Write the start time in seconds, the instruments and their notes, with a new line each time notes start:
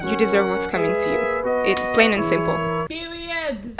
0.00 tuba F#3, trombone C#4, horn A#4, trumpet F#5
0.72 tuba G#3, trombone G#4, horn B4, trumpet E5
1.09 tuba A#3
1.43 tuba B3, trombone F#4, trumpet D#5
2.15 tuba E3, trombone E4, horn G#4, trumpet C#5
2.54 horn A#4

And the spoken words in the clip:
you deserve what's coming to you. It plain and simple. Period.